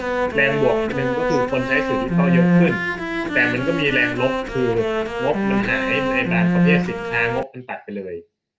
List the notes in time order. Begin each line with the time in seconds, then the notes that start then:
0.00 B3
0.31 A3
0.91 B3
1.49 C4
2.09 F3
2.68 F4
2.98 E4
3.28 D4
3.57 C#4
3.89 D4
4.16 C4
4.47 A#3
4.77 A3
5.06 A#3
5.34 G3
5.66 C4
6.25 F3
6.85 A#3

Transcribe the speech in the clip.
แรงบวกหนึ่งก็คือคนใช้สื่อดิจิตอลเยอะขึ้นแต่มันก็มีแรงลบคืองบมันหายในบางประเภทสินค้างบมันตัดไปเลย